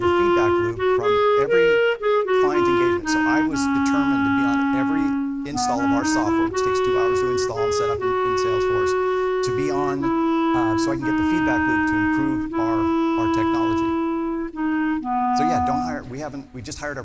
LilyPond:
\new Staff \with { instrumentName = "clarinet" } { \time 4/4 \tempo 4 = 120 f'4. fis'8 gis'4 ais'4 | gis'8 fis'8 f'4 dis'4 cis'4~ | cis'2. b8 cis'8 | dis'8 e'8 fis'2 gis'4 |
fis'1 | e'2 dis'2~ | dis'4 e'2.~ | e'4 dis'4 b2 | }